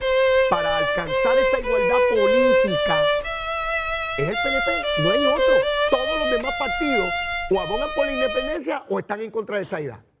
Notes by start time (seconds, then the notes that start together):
0.00 C5
0.52 D5
1.07 C5
1.63 B4
2.15 C5
2.67 D5
3.24 E5
4.31 F5
4.83 D5
5.36 C5
5.62 D5
5.89 D#5
6.43 F5
7.54 D#5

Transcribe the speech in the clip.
para alcanzar esa igualdad política es el PNP, no hay otro. Todos los demás partidos o abogan por la independencia o están en contra de esta idea.